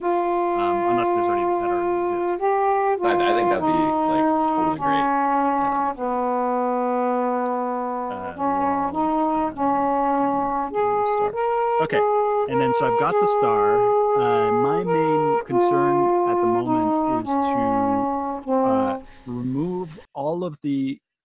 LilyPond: \new Staff \with { instrumentName = "saxophone" } { \time 4/4 \tempo 4 = 101 f'1 | g'4 f'4 dis'2 | cis'2 b2~ | b2 cis'4 dis'4 |
cis'2 gis'4 ais'4 | gis'4 ais'4 gis'2~ | gis'4 ais'4 f'2 | dis'4 cis'2 c'4 | }